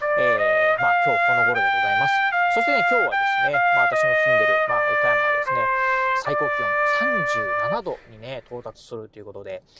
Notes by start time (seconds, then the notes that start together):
0.00 D5
0.38 D#5
0.77 F5
1.54 G5
2.31 F5
3.11 G5
3.52 F5
3.91 D#5
4.67 D5
5.46 C5
6.25 D5